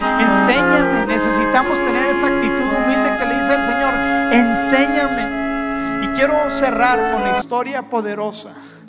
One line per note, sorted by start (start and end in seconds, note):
0.00 0.25 G#3
0.00 0.55 C4
0.00 0.53 D#4
0.00 0.78 G#4
0.25 0.51 G3
0.53 1.06 F3
0.53 1.03 C#4
0.53 0.79 F4
0.79 1.05 G4
0.79 1.06 A#4
1.03 1.60 G#3
1.03 1.56 D#4
1.03 6.89 G#4
1.03 1.57 C5
1.57 2.14 C#3
1.57 2.67 F4
1.57 2.63 C#5
2.14 2.65 C#4
2.65 3.17 G#3
2.65 3.19 C4
2.65 3.17 D#5
3.17 6.35 C#3
3.17 7.42 C#4
3.17 5.29 F5
5.30 6.89 E5
6.35 6.88 C#4
6.89 7.17 A3
6.89 7.15 A4
6.89 7.42 F#5
7.17 7.42 G#3
7.17 7.42 B4